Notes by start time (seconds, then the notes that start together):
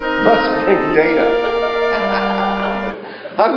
0.00 C4 D#4 A#4 D#5
0.51 A4
0.96 A#3 A#4 D5 F5
1.99 G3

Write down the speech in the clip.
Must bring data. I've